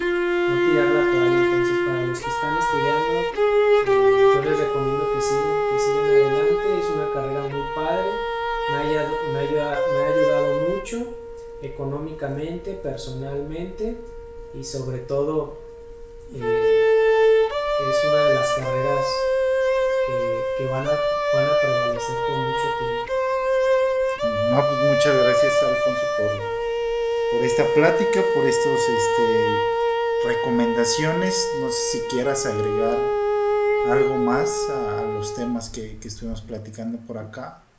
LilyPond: \new Staff \with { instrumentName = "violin" } { \time 4/4 \tempo 4 = 54 f'2 ais'4 gis'8 g'8 | gis'2~ gis'8. ais'4~ ais'16~ | ais'8. c''4 ais'2~ ais'16~ | ais'2~ ais'8. a'4 d''16~ |
d''8. c''2 d''4 ais'16~ | ais'8. c''4 d''2 ais'16~ | ais'1~ | ais'4 gis'2. | }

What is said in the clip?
no tirar la toalla. Entonces, para los que están estudiando, eh, yo les recomiendo que sigan, que sigan adelante. Es una carrera muy padre. Me ha, me ayuda, me ha ayudado mucho económicamente, personalmente y sobre todo eh, es una de las carreras que, van, a, van a prevalecer por mucho tiempo. Pues muchas gracias Alfonso por, por esta plática, por estos este, recomendaciones. No sé si quieras agregar algo más a, los temas que, estuvimos platicando por acá.